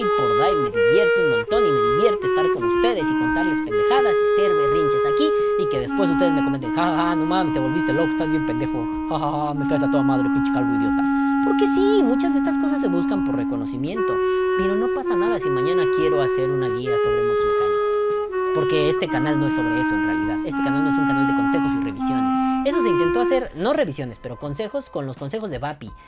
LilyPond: \new Staff \with { instrumentName = "clarinet" } { \time 4/4 \tempo 4 = 82 gis'4 ais'4 gis'4 fis'8 f'8 | dis'4 gis'2. | cis'4 dis'2.~ | dis'4 cis'2.~ |
cis'2. fis'4~ | fis'8 f'8 fis'2 gis'4~ | gis'4 fis'4 dis'2 | cis'2 c'4 f'4 | }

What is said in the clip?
por Die me divierte un montón y me divierte estar con ustedes y contarles pendejadas y hacer berrinches aquí y que después ustedes me comenten, jajaja, no mames, te volviste loco, estás bien pendejo, jajaja, me caes a toda madre, pinche calvo idiota. Porque sí, muchas de estas cosas se buscan por reconocimiento, pero no pasa nada si mañana quiero hacer una guía sobre mods mecánicos. Porque este canal no es sobre eso en realidad. Este canal no es un canal de consejos y revisiones. Eso se intentó hacer, no revisiones, pero consejos con los consejos de Vapi.